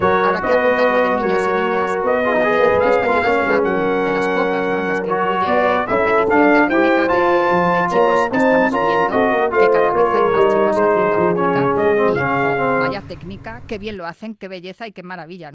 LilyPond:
<<
  \new Staff \with { instrumentName = "trumpet" } { \time 4/4 \tempo 4 = 148 cis''4 dis''2 cis''4~ | cis''4 dis''2 f''4~ | f''4 fis''2.~ | fis''8 cis''4 d''4 e''4 f''8~ |
f''8 g''4 a''2 ais''8~ | ais''8 a''4 ais''4 dis''4 f''8 | dis''8 cis''2 c''4. | cis''4 dis''4 f''2 | }
  \new Staff \with { instrumentName = "horn" } { \time 4/4 ais'4 b'2 ais'4~ | ais'4. gis'16 fis'16 b'4. ais'16 gis'16 | cis''8 b'8 ais'2.~ | ais'4. b'4 a'4.~ |
a'8 c''2. cis''8~ | cis''8 c''4 ais'4 a'8 ais'8 c''8~ | c''8 ais'2 gis'4.~ | gis'1 | }
  \new Staff \with { instrumentName = "trombone" } { \time 4/4 fis'1~ | fis'4. f'16 dis'16 gis'4. f'8 | cis'1~ | cis'8 fis'2 e'4 d'8~ |
d'8 g'4 f'2~ f'8~ | f'8 dis'4 f'4 fis'4 f'8~ | f'4. dis'2~ dis'8 | cis'4. c'8 cis'4 c'4 | }
  \new Staff \with { instrumentName = "tuba" } { \time 4/4 fis4 b2 fis4~ | fis4 b4. ais16 gis16 cis'8 b8 | ais8 gis8 fis2.~ | fis4. b4 cis'4 d'8~ |
d'8 e'4 f'4 f4 ais8~ | ais8 c'4 cis'4 c'8 ais8 a8~ | a8 ais8 gis8 g4 gis8 fis8 f8~ | f8 cis8 gis4 cis2 | }
>>